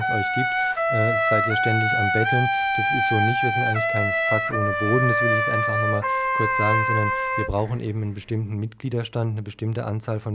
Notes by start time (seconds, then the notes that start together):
0.00 F#5
0.76 E5
1.50 F#5
2.25 G5
3.75 E5
4.52 D5
6.02 C5